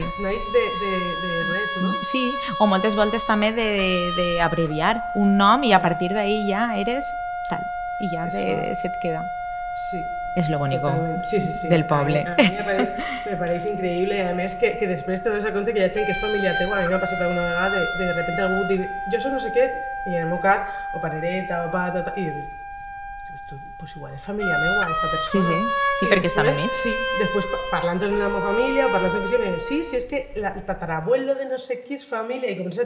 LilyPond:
\new Staff \with { instrumentName = "oboe" } { \time 4/4 \tempo 4 = 64 cis''1 | dis''4 f''2.~ | f''1~ | f''1~ |
f''4 g''4 f''2 | g''1~ | g''2 f''8 dis''8 cis''4 | c''2 ais'2 | }